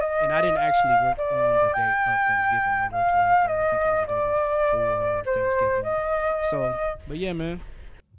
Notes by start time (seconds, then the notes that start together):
0.00 D#5
0.56 F5
1.17 D5
1.73 G5
2.91 F5
3.47 D#5
4.06 D5
5.25 C5
5.82 D#5